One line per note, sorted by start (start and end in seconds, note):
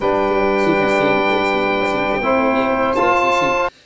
0.00 2.21 G3
0.00 2.22 D4
0.00 2.20 B4
0.00 2.95 G5
2.21 2.95 C4
2.21 2.96 E4
2.21 3.69 C5
2.95 3.69 F4
2.95 3.69 A5